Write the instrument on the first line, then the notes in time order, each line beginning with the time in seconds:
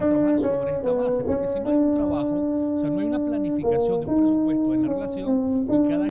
tuba
0.00 D4
0.42 C#4
0.83 B3
1.27 C#4
1.64 D4
3.63 A#3
4.07 D#4
4.86 C#4
5.25 C4
5.68 D4